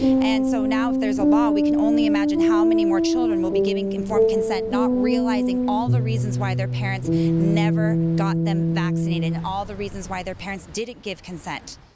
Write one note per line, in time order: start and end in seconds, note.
0.00 1.18 C4
1.19 2.34 D4
2.34 3.50 E4
3.50 4.09 G3
4.12 4.71 A3
4.71 5.86 B3
5.86 7.04 B2
7.04 9.39 E3